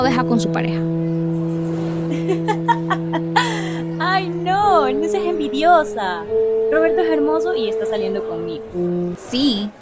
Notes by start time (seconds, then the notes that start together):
0.00 E3
4.61 G#3
6.27 A3
8.72 F3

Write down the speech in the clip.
oveja con su pareja. Ay, no, no seas envidiosa. Roberto es hermoso y está saliendo conmigo. Sí,